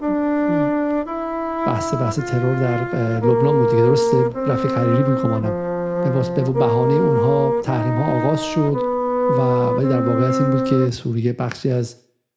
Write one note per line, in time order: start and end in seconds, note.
0.00 1.06 D4
1.06 2.15 E4
2.16 3.20 F4
3.20 4.29 A#3
4.33 5.41 C4
5.41 6.50 F3
6.53 7.62 A#3
7.66 8.72 D#4
8.72 9.80 B3
9.80 10.89 C4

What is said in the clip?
بحث بحث ترور در لبنان بود دیگه. درسته؟ رفیق حریری بود گمانم. به بهانه اونها تحریم ها آغاز شد و ولی در واقعیت این بود که سوریه بخشی از